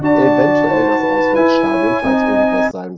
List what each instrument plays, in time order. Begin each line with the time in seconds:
0.00 tuba D4, trombone F#4, horn D5, trumpet A5
0.66 tuba D#4, horn C5
0.99 horn B4
1.34 tuba E4, trombone E4, trumpet G#5
1.70 horn C#5
2.03 tuba C4, trombone D#4, horn D#5